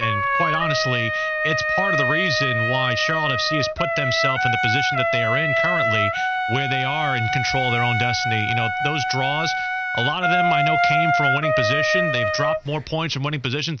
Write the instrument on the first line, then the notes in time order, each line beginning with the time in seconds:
trumpet
0.00 C#5
0.59 D#5
3.77 E5
4.35 F#5
4.95 E5
6.13 F#5
10.21 F5
11.41 D#5